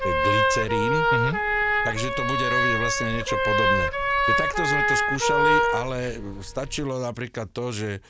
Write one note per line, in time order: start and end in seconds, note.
0.00 0.65 C5
0.68 1.32 A#4
1.32 1.95 G#4
1.95 3.24 C#5
3.26 3.91 C5
3.91 4.53 C#5
4.53 5.18 G#4
5.19 5.84 A#4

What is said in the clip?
glycerín, uh-huh Takže to bude robiť vlastne niečo podobné. Že takto sme to skúšali, ale stačilo napríklad to, že